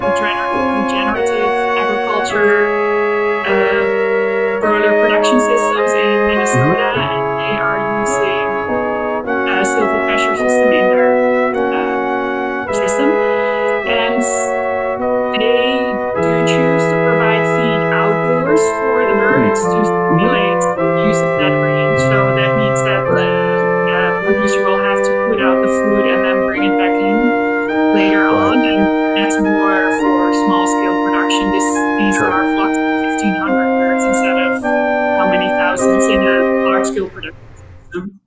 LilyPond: <<
  \new Staff \with { instrumentName = "trumpet" } { \time 4/4 \tempo 4 = 52 gis''4 fis''4 e''2 | dis''8 cis''8 dis''4 cis''2 | fis''8 e''8 dis''8 e''8 fis''4 e''4~ | e''4 dis''4 e''2 |
c''4 d''4 e''2 | d''2 dis''4 f''4 | g''4. gis''8 ais''4. gis''8 | g''4 f''4 g''4 dis''4 | }
  \new Staff \with { instrumentName = "horn" } { \time 4/4 cis''1~ | cis''4 c''4 gis'2 | fis'2. b'4 | cis''4 b'2. |
a'4. b'8 c''2~ | c''4 b'4 c''4 ais'4~ | ais'1~ | ais'4 c''4 d''4 c''4 | }
  \new Staff \with { instrumentName = "trombone" } { \time 4/4 f'4 fis'4 gis'4 ais'4 | dis'4 gis'8 fis'8 e'4. dis'8 | cis'4 b4 cis'4 gis'4 | fis'2 gis'2 |
e'4 f'4 g'2 | a'4 g'2 f'4 | dis'2 f'2 | dis'2 d'4 g'4 | }
  \new Staff \with { instrumentName = "tuba" } { \time 4/4 cis'8 c'8 ais4 gis4 g4 | gis2 cis4 cis'8 b8 | ais4 b4 ais4 gis4 | ais4 b4 e2 |
a8 g8 f4 e8 d8 c4 | f4 g4 c'4 d'4 | dis'2 d'2 | dis'4 c'4 b4 c'4 | }
>>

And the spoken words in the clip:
regener- regenerative agriculture, broiler production systems in Minnesota, mm-hmm. and they are using a silvopasture system in their uh, system. And they do choose to provide feed outdoors for the birds mm-hmm. to stimulate mm-hmm. use of that range. So that means that right. the uh, producer will have to put out the food and then bring it back in later right. on. And that's more for small scale production. This these sure. are flocks 1,500 birds instead of how many thousands in a large scale production system.